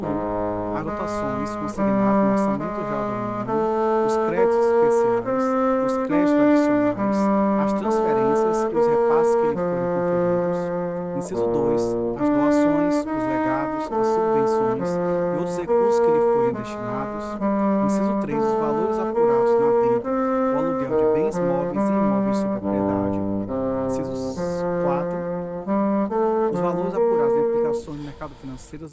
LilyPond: \new Staff \with { instrumentName = "bassoon" } { \time 4/4 \tempo 4 = 69 gis,4 gis4 g4 gis4 | a4 ais4 c'4 d'4 | g4 a4 ais4 f4~ | f4 ais,4 d'4 dis'4 |
a4 f4 ais4 gis4 | g4 a4 ais4 c'4 | dis8 f8 g4 g,4 c4 | f4. g8 a8 f8 ais4 | }